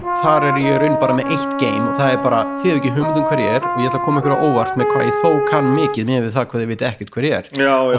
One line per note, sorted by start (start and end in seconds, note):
0.00 0.60 F4
0.61 1.19 D#4
1.19 2.99 C#4
3.02 3.61 D#4
3.61 4.21 F4
4.22 4.78 F#4
4.78 5.98 G#4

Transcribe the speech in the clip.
þar er ég raun bara með eitt game og það er bara, þið hefur ekki hugmyndum hver ég er og ég ætla að koma ykkur á óvart með hvað ég þó kann mikið með við það hvað ég veit ekkert hver ég er Já, já.